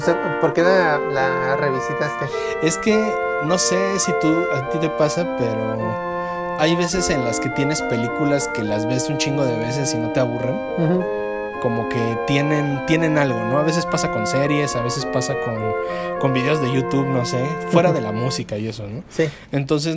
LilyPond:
<<
  \new Staff \with { instrumentName = "trumpet" } { \time 4/4 \tempo 4 = 104 ais'4 c''2 d''4 | e''4 f''4 d''4 f''4 | g''2 a''2 | f''2. g''4~ |
g''2. gis''4~ | gis''4 g''4. gis''4. | f''4 cis''4 dis''4 f''8 dis''8 | cis''4 c''2. | }
  \new Staff \with { instrumentName = "horn" } { \time 4/4 f'4. g'8 a'4 ais'4~ | ais'4 c''4 ais'4 c''4 | d''4 c''2. | a'4 ais'2.~ |
ais'2 c''2 | gis'4 cis''4 c''2~ | c''4. ais'8 a'8 ais'8 c''4~ | c''8 ais'4. a'2 | }
  \new Staff \with { instrumentName = "trombone" } { \time 4/4 d'4 c'4 f'2 | g'4 f'2.~ | f'4 e'4 f'2 | c'4 d'8 dis'8 f'8 d'8 dis'4~ |
dis'1 | f'2 e'4 f'4~ | f'2 fis'4 f'4~ | f'1 | }
  \new Staff \with { instrumentName = "tuba" } { \time 4/4 ais4 a4 f4 ais4 | a8 g8 a4 ais4 a4 | ais4 c'4 f2 | f'8 dis'8 ais8 c'8 d'8 ais8 dis'4 |
dis4 dis'8 d'8 c'8 ais8 gis4 | cis'8 c'8 ais4 c'4 f4~ | f4 ais8 cis'8 c'8 ais8 a8 f8 | ais4 f2. | }
>>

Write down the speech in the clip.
sea, por qué la, la, revisitaste? Es que no sé si tú, a ti te pasa, pero hay veces en las que tienes películas que las ves un chingo de veces y no te aburren. Como que tienen, tienen algo, ¿no? A veces pasa con series, a veces pasa con, con videos de YouTube, no sé, fuera de la música y eso, ¿no? Sí. Entonces,